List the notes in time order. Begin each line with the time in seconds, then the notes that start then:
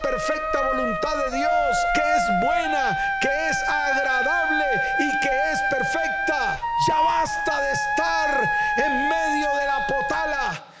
0.00 D#5
1.30 F5
2.62 G5
6.60 A#5
7.25 G#5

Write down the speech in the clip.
perfecta voluntad de Dios que es buena, que es agradable y que es perfecta. Ya basta de estar en medio de la potala.